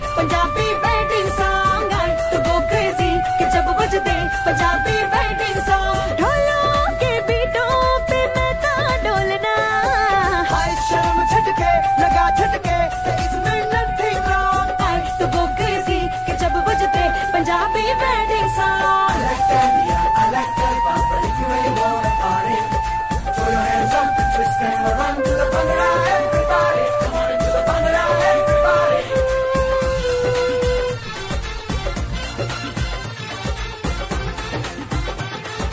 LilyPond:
\new Staff \with { instrumentName = "flute" } { \time 4/4 \tempo 4 = 62 d''2 e''4 fis''4 | g''2 e''2~ | e''2 g''4 a''4 | g''4 fis''2.~ |
fis''4 g''4 a''2 | g''8 a''8 ais''4 a''2 | g''2 c''4 d''4 | e''4 d''4 c''4 b'4 | }